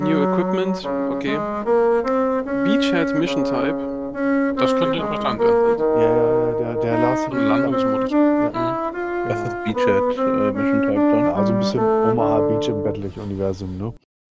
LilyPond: \new Staff \with { instrumentName = "bassoon" } { \time 4/4 \tempo 4 = 148 fis2 cis4 gis4 | ais4 c'4 cis'2 | cis2~ cis16 cis'4 c'8.~ | c'16 gis4 ais4 dis4.~ dis16~ |
dis4 dis'4 cis'4 c'4 | d'4 e'4 f'2 | b4 c'4 cis'4 d'4 | g4 a4 d2 | }